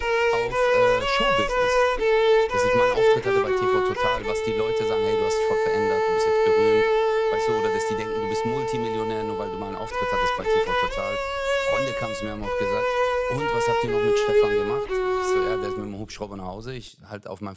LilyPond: \new Staff \with { instrumentName = "violin" } { \time 4/4 \tempo 4 = 121 ais'4 b'4 cis''4 b'4 | a'4 b'4 a'8 g'8 fis'4 | b'8 a'2.~ a'8~ | a'1~ |
a'1 | b'4 a'8 b'8 cis''2~ | cis''4 b'2 ais'4 | gis'2 fis'2 | }